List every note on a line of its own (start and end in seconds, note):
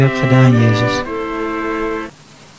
0.00 0.54 C4
0.00 0.51 C4
0.00 1.05 G4
0.00 0.50 E5
0.51 1.05 B3
0.51 1.03 D4
0.51 1.03 D5
1.05 2.10 A3
1.05 2.10 E4
1.05 2.10 A4
1.05 2.10 C5